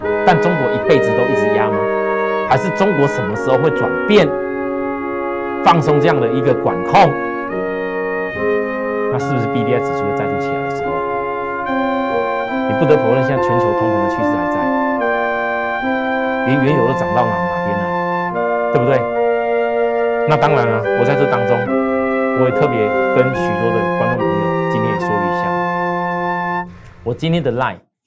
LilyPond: <<
  \new Staff \with { instrumentName = "trumpet" } { \time 4/4 \tempo 4 = 72 b'4 dis''4 cis''4 b'4 | ais'4 gis'2. | cis''4 dis''2 f''4~ | f''2 g''2 |
a''2 g''2 | a''2 f''2~ | f''4 g''4 e''4 f''4 | gis''4 ais''4 a''2 | }
  \new Staff \with { instrumentName = "horn" } { \time 4/4 gis'4 ais'8 gis'8 ais'4 gis'4 | fis'2 f'2~ | f'4 ais'4 gis'2~ | gis'2 cis''4 c''4~ |
c''4 d''2 c''4~ | c''2 d''2~ | d''2 c''2~ | c''1 | }
  \new Staff \with { instrumentName = "trombone" } { \time 4/4 dis'1 | cis'1~ | cis'2 c'4 cis'4~ | cis'4 f'2 e'4 |
f'2. e'4 | f'2. ais'4~ | ais'4 b'4 g'4 c'4 | f'4 g'4 f'2 | }
  \new Staff \with { instrumentName = "tuba" } { \time 4/4 gis4 g2 gis4 | ais8 b8 cis'2 a4 | ais4 fis4 gis4 cis4~ | cis4 cis'4 c'8 ais8 c'4 |
f'8 e'8 d'8 c'8 ais4 c'4 | f2 ais2~ | ais8 gis8 g4 c'4 gis8 g8 | f4 e4 f2 | }
>>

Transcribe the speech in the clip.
但中国一辈子都一直压吗？还是中国什么时候会转变，放松这样的一个管控？那是不是 B D I 指数又再度起来的时候了？你不得否认，现在全球通膨的趋势还在。连原油都涨到哪哪边呢？对不对？那当然了，我在这当中，我也特别跟许多的观众朋友今天也说一下，我今天的 line，